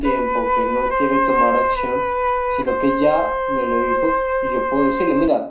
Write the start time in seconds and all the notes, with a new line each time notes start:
0.03 B4
0.90 C5
1.75 B4
2.66 C5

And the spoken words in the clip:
tiempo, que no quiere tomar acción, sino que ya me lo dijo y yo puedo decirle, mira,